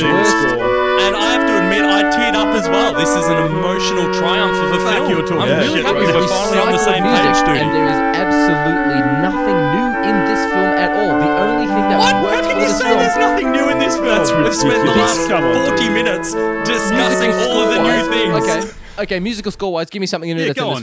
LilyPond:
<<
  \new Staff \with { instrumentName = "flute" } { \time 4/4 \tempo 4 = 103 cis''4 d''4 e''4 fis''4 | e''4 d''4 cis''2~ | cis''2 d''4 e''8 fis''8 | g''4 a''8 g''8 fis''2 |
g''2 fis''2 | g''4 e''4 f''4 e''4 | d''4 c''4 b'2 | cis''4 dis''4 e''4 cis''4 | }
  \new Staff \with { instrumentName = "oboe" } { \time 4/4 a'4 b'4 a'2 | b'8 cis''8 fis'8 gis'8 ais'2~ | ais'2 b'4 cis''4 | d''4 a'2. |
b'4 a'2 c''4 | b'2 a'4 g'8 a'8 | b'4 a'4 gis'2 | a'2 b'4. a'8 | }
  \new Staff \with { instrumentName = "clarinet" } { \time 4/4 e'4 fis'4 e'4 d'4~ | d'8 cis'8 d'8 e'8 fis'2~ | fis'2. a'4 | d'4 e'4 d'2~ |
d'4 e'4 d'2~ | d'4 e'8 d'8 c'8 d'8 e'4~ | e'1~ | e'4 fis'4 e'2 | }
  \new Staff \with { instrumentName = "bassoon" } { \time 4/4 a4 b4 cis'4 d'4 | gis8 ais8 b4 fis2~ | fis2 b4 a4 | b4 cis'4 d'4 cis'4 |
b4 cis'4 d'4 d4 | g4 gis4 a8 b8 c'4 | gis4 a4 e2 | a8 gis8 fis4 gis8 e8 a4 | }
>>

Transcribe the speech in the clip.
good Worst- score. And I have to admit, I teared up as well. This is an emotional triumph of a Fuck, film. you're talking I'm Yeah. really happy right. we're finally on the Recycled same music, page, Dudi. And there is absolutely nothing new in this film at all. The only thing that What? How worked can for you this say film. there's nothing new in this film? That's ridiculous. We've spent the last on, 40 Duty. minutes discussing musical all of the new things. Okay, okay. Musical score wise, give me something new Yeah, that's in go this on.